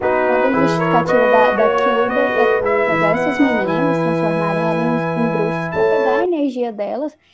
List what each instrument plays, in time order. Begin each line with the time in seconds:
0.00 tuba B3, trombone D#4, horn F#4, trumpet B4
0.52 tuba E3, trombone E4, horn G#4
0.77 horn A#4, trumpet C#5
1.03 tuba B3, trombone F#4, horn B4, trumpet D#5
1.56 tuba A#3, horn C#5, trumpet C#5
2.07 tuba B3, horn B4, trumpet D#5
2.34 tuba A3
2.59 tuba G#3, trombone E4, trumpet E5
2.88 tuba E3
3.12 tuba B3, trumpet F#5
3.39 trombone D#4
3.63 tuba E3, trombone E4, trumpet G#5
5.71 tuba A3, horn C#5, trumpet A5